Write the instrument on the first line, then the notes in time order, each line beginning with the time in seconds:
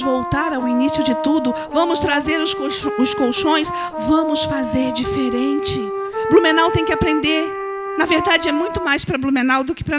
trombone
0.00 F4
0.60 D#4
1.69 D4
2.24 G4
2.82 G#4
3.35 G4
3.63 F4
3.91 D#4
5.03 G4
6.12 A4
7.24 G4
8.06 F4
8.35 E4